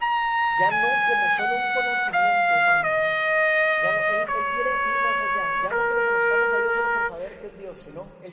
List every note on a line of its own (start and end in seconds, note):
0.00 0.71 A#5
0.71 1.38 G#5
1.38 2.10 F#5
2.12 2.83 F5
2.83 4.26 D#5
4.27 5.70 C#5
5.70 7.13 A#4